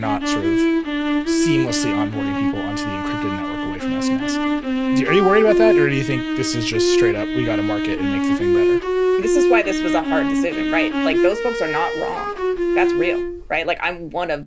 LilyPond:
\new Staff \with { instrumentName = "viola" } { \time 4/4 \tempo 4 = 143 cis'8 d'8 e'4 d'4 e'4 | d'4 cis'4 d'2~ | d'4 c'4 d'4 c'4 | g'4 f'4 dis'2 |
f'4 dis'2 cis'4 | f'4 fis'4 f'4 dis'4 | cis'4 dis'4 cis'8 f'8 ais'4~ | ais'4 gis'8 fis'8 f'2 | }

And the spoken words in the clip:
not sort of seamlessly onboarding people onto the encrypted network away from SMS. Are you worried about that, or do you think this is just straight up we got to market and make the thing better? This is why this was a hard decision, right? Like those folks are not wrong. That's real, right? Like I'm one of